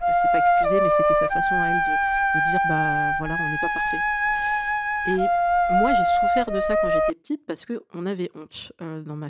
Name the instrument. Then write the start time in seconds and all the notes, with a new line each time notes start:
flute
0.00 F5
0.63 D5
1.29 G5
3.22 G#5
5.16 F5
6.46 D#5